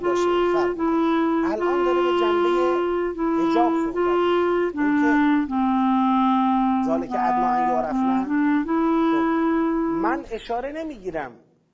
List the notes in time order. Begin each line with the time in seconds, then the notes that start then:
0.00 F4
0.75 E4
1.57 F4
3.14 E4
3.92 F4
4.73 D4
5.47 C4
7.07 B3
7.87 C4
8.25 D4
8.64 E4